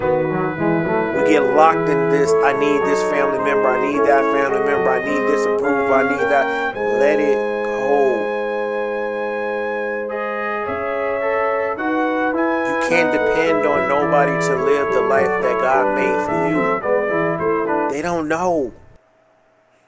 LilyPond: <<
  \new Staff \with { instrumentName = "trumpet" } { \time 4/4 \tempo 4 = 107 b'1 | cis''2 c''4 cis''4 | dis''2 f''4 g''4 | gis''1~ |
gis''2 dis''4 e''4~ | e''4 fis''4 gis''4 fis''4 | e''4 d''4 cis''4 d''8 cis''8 | b'4 e''4 d''4 c''8 b'8 | }
  \new Staff \with { instrumentName = "horn" } { \time 4/4 fis'4 e'4. fis'8 gis'4 | a'2 gis'8 fis'8 e'4 | a'4 gis'2 ais'4 | c''1~ |
c''2. cis''4~ | cis''4 b'2.~ | b'4 a'8 gis'8 a'2 | b'8 a'8 gis'8 a'8 b'8 gis'8 e'4 | }
  \new Staff \with { instrumentName = "trombone" } { \time 4/4 b8 fis8 gis8 a8 b4 e'4~ | e'4 dis'2 cis'4 | fis'4 c'4 cis'2 | dis'1~ |
dis'2 gis'2 | a'4 fis'4 e'4 dis'4 | e'2. fis'8 e'8 | d'4. c'8 b8 e'4 d'8 | }
  \new Staff \with { instrumentName = "tuba" } { \time 4/4 dis4 e8 fis8 gis4 e4 | a8 gis8 fis4 gis4 a4 | gis8 fis8 gis4 cis'8 c'8 ais4 | gis1~ |
gis2. cis'4~ | cis'4 dis'4 e'4 b8 a8 | gis8 fis8 e4 a8 g8 fis4 | g8 fis8 e8 fis8 gis8 e8 a4 | }
>>